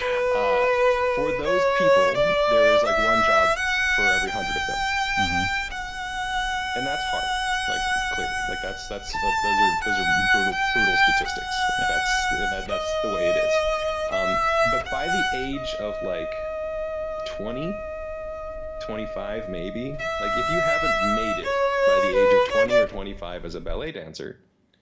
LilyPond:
\new Staff \with { instrumentName = "violin" } { \time 4/4 \tempo 4 = 84 b'2 cis''4 d''4 | e''4 fis''4 g''2 | fis''1~ | fis''8. a''4 fis''4 g''4 fis''16~ |
fis''4.~ fis''16 dis''2 e''16~ | e''8. fis''4 dis''2~ dis''16~ | dis''1 | e''2 cis''4 b'8 cis''16 d''16 | }